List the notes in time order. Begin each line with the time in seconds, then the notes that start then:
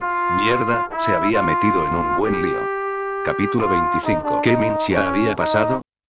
0.00 F4
0.91 E4
1.33 F4
2.24 G4
3.60 F4
4.04 D#4
4.24 D4
4.46 D#4
4.93 C#4
5.39 D#4